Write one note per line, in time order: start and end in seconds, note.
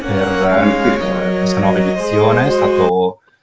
0.00 0.49 A#3
0.00 0.98 C#4
0.00 1.95 C#5
0.00 0.48 F#5
0.50 0.99 G#3
0.50 0.99 F5
0.99 1.97 F#3
0.99 1.96 A#4
0.99 2.89 D#5
1.95 2.89 G#3
1.95 2.45 G#4
1.95 2.89 C5
2.45 2.89 F#4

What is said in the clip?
per eh, questa nuova edizione, è stato